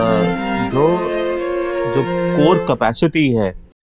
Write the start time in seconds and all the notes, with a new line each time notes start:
0.00 F3 C4 F5
0.06 A4
0.37 G3 A#4
0.70 A3 F4 C5 D#5
1.36 A#3 C#5
1.72 A#4
2.01 F3 C5
2.38 A4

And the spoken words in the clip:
जो जो कोर कैपेसिटी है